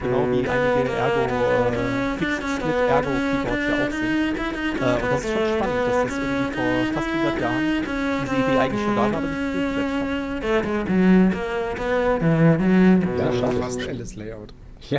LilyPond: \new Staff \with { instrumentName = "cello" } { \time 4/4 \tempo 4 = 138 b,4 b4 ais4 b4 | cis'4 d'8 cis'8 b4 cis'4 | d'4 dis'4 e'8 dis'8 cis'8 b8 | a4 b4 cis'4 dis'4 |
e'4 dis'4 cis'4 c'4 | gis4 cis'2. | a8 gis8 fis4 ais4 b4 | e4 fis4 b,2 | }